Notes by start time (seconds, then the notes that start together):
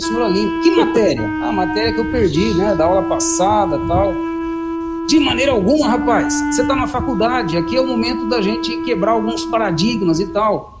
0.00 E4
1.14 D#4
2.32 E4
5.78 D4
6.95 E4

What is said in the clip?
senhor limpa. Que matéria? Ah, matéria que eu perdi, né, da aula passada tal. De maneira alguma, rapaz, você está na faculdade, aqui é o momento da gente quebrar alguns paradigmas e tal.